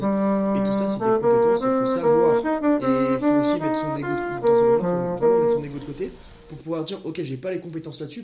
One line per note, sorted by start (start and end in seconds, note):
0.00 0.98 G3
0.98 1.18 A3
1.21 1.59 A#3
1.59 1.99 C4
2.01 2.41 A#3
2.43 2.61 D#4
2.61 2.80 D4
2.80 3.19 C4
3.19 3.59 D4
3.59 3.99 D#4
4.02 4.41 F4
4.41 4.80 A#3
4.80 5.19 F3
5.19 5.59 A#3